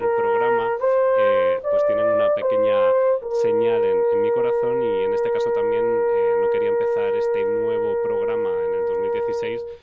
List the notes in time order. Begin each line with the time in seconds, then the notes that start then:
0.00 A#4
0.80 C5
1.63 D5
2.41 C5
3.21 A#4